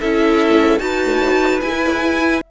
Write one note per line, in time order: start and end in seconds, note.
0.00 0.79 C#4
0.00 0.78 E4
0.00 0.81 A4
0.00 0.79 E5
0.78 1.60 D#4
0.78 1.59 F#4
0.78 2.41 B4
0.78 1.60 A5
1.60 2.41 E4
1.60 2.41 G#5